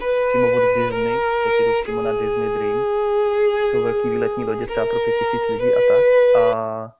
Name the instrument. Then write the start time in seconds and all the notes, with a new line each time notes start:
violin
0.00 B4
0.91 A#4
1.85 G#4
4.67 A#4
5.60 B4